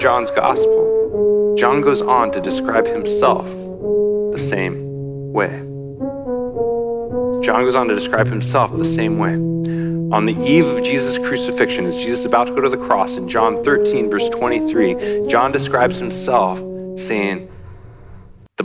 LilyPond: \new Staff \with { instrumentName = "tuba" } { \time 4/4 \tempo 4 = 110 cis'4 a4 gis2 | cis'8 c'8 ais8 gis8 fis4 gis4 | cis2. cis'8 b8 | ais4 b2 b,4 |
e2. b4~ | b1~ | b8 ais8 gis4 ais8 dis'8 b8 gis8 | cis'8 cis8 fis2. | }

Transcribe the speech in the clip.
John's gospel, John goes on to describe himself the same way. John goes on to describe himself the same way. On the eve of Jesus' crucifixion, as Jesus is about to go to the cross, in John 13, verse 23, John describes himself saying, The